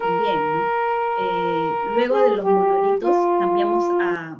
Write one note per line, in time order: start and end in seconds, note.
0.00 2.07 A#4
2.09 2.38 G#4
2.41 2.99 G4
2.99 4.16 F4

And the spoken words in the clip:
también, ¿no? Eh, luego de los monolitos cambiamos a,